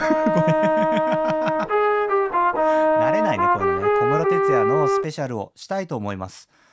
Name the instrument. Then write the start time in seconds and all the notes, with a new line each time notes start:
trombone
0.00 D#4
1.69 G#4
2.08 G4
2.33 F4
2.56 D#4
3.37 F4
3.60 G4
3.81 G#4
4.22 G4